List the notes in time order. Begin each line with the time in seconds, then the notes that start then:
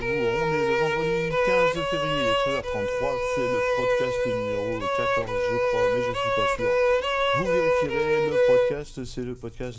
0.00 A#4
1.30 B4
1.74 C#5
2.63 B4
4.80 C#5
5.27 B4
6.13 C#5
6.58 B4
7.01 C#5
7.44 B4
7.88 A#4
8.31 B4